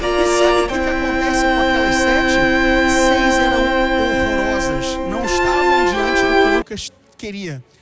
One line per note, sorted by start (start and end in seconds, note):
0.00 0.69 A#3
0.00 0.70 F4
0.00 0.69 D5
0.00 0.68 A#5
0.68 5.23 C4
0.68 5.25 E4
0.68 6.62 C5
0.68 5.22 G5
5.23 5.94 F4
5.23 5.93 F4
5.23 5.91 A5
5.91 6.62 E4
5.91 6.62 G4
5.91 6.61 G5